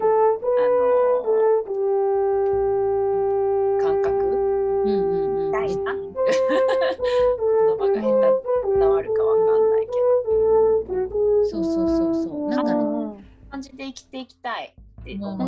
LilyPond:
\new Staff \with { instrumentName = "horn" } { \time 4/4 \tempo 4 = 146 a'4 b'2 a'4 | g'1~ | g'1~ | g'2. c''4~ |
c''4 b'4 a'4 g'8 c''8~ | c''8 b'8 g'4 a'2 | b'4 a'4. fis'8 gis'4 | e'2 d'2 | }